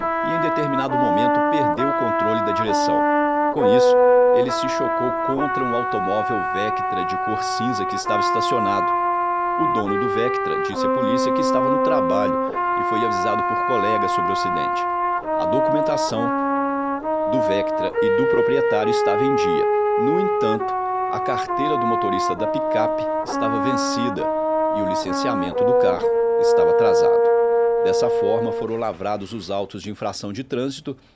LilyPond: \new Staff \with { instrumentName = "trombone" } { \time 4/4 \tempo 4 = 67 e'4 d'4 e'4 d'4 | b4 e'4 fis'2~ | fis'4 f'2 g'4 | c'2 f'2~ |
f'4 dis'4 cis'4 dis'4 | ais'4 gis'2 fis'4 | f'4 dis'4 cis'4 dis'4 | cis'8 b8 ais2. | }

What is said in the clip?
e, em determinado momento, perdeu o controle da direção. Com isso, ele se chocou contra um automóvel Vectra de cor cinza que estava estacionado. O dono do Vectra disse à polícia que estava no trabalho e foi avisado por colegas sobre o acidente. A documentação do Vectra e do proprietário estava em dia. No entanto, a carteira do motorista da picape estava vencida e o licenciamento do carro estava atrasado. Dessa forma, foram lavrados os autos de infração de trânsito